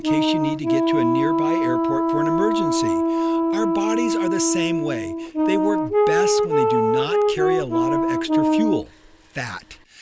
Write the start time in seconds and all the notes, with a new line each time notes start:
0.00 D#4
0.58 E4
5.31 D#4
5.89 G#4
6.47 A4
7.07 G#4
7.34 F#4
7.66 E4
8.25 D#4